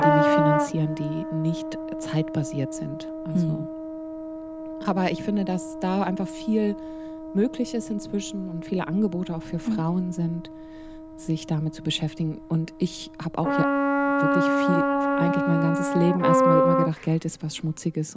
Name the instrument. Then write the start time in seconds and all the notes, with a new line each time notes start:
trombone
0.00 D4
0.69 D#4
13.44 C#4
16.19 C4